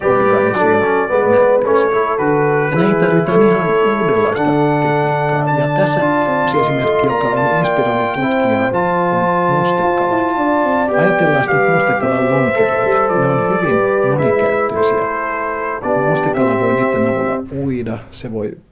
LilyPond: <<
  \new Staff \with { instrumentName = "trumpet" } { \time 4/4 \tempo 4 = 110 d''2. cis''4 | b'2 cis''2 | fis''2 a''2 | c'''4 ais''8 a''8 g''2 |
a''1 | g''4 f''4 e''2 | d''2 e''4 c''4~ | c''4 d''4 e''2 | }
  \new Staff \with { instrumentName = "horn" } { \time 4/4 b'4 a'4 b'4. a'8~ | a'4 gis'4 a'2~ | a'2 d''2 | dis''4 d''2 c''4~ |
c''2. d''4~ | d''4 b'4 c''2~ | c''4 b'2 a'4~ | a'4 g'2. | }
  \new Staff \with { instrumentName = "trombone" } { \time 4/4 g'4 d'8 cis'8 b4 cis'8 e'8 | fis'4 e'2. | d'2. f'4~ | f'2. e'4 |
f'1 | g'2. a'4~ | a'4 g'4 e'2~ | e'4 d'4 c'2 | }
  \new Staff \with { instrumentName = "tuba" } { \time 4/4 g4 fis4 gis4 a4 | d4 e4 a2 | d2. d'8 c'8 | ais8 a8 ais2 c'4 |
f2 f'8 e'8 d'8 c'8 | b4 g4 c'8 b8 a8 g8 | f4 g4 gis4 a4~ | a4 b4 c'2 | }
>>